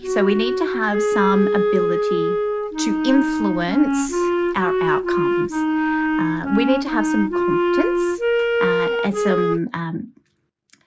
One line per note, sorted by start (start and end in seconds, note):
0.00 0.90 F#4
0.90 2.71 G#4
2.71 3.62 D#4
3.65 4.08 C#4
4.08 4.54 F4
4.56 5.02 F#4
5.02 5.48 F4
5.48 6.38 D#4
6.40 6.84 C#4
6.84 7.29 D#4
7.29 8.18 F4
8.18 9.09 A#4
9.11 9.57 G#4